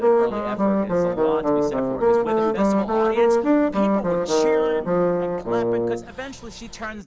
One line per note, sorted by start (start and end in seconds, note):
0.00 0.29 A#3
0.30 0.57 G#3
0.57 0.86 G3
0.88 1.15 F3
1.15 1.42 D#3
1.42 1.70 D3
1.70 1.99 C3
1.99 2.25 A#3
2.25 2.53 A3
2.56 2.85 G3
2.86 3.14 A3
3.14 3.42 A#3
3.42 3.71 D4
3.73 4.02 G3
4.02 4.26 F3
4.26 4.84 D#3
4.85 5.42 F3
5.44 6.01 A#2